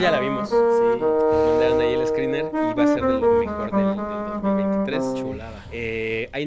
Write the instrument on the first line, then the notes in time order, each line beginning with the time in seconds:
bassoon
0.00 G#3
0.50 A#3
0.99 D#3
2.52 D#4
2.75 D4
3.00 C4
3.20 A#3
3.44 G#3
3.71 G3
3.95 G#3
4.41 G3
4.89 C3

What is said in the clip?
ya la vimos, Sí, nos mandaron ahí el screener y va a ser de lo mejor del, del 2023. chulada. Eh, hay